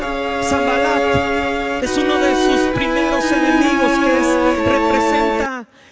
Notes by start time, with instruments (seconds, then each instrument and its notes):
0.00 cello C#4, viola G#4, violin C#5 F5
1.83 cello D#4, viola F#4, violin B4 F#5
2.72 viola E4, cello E4, violin G#5
3.20 cello D#4
3.63 cello C#4, violin C#5
4.10 cello B3
4.55 cello A3, violin A5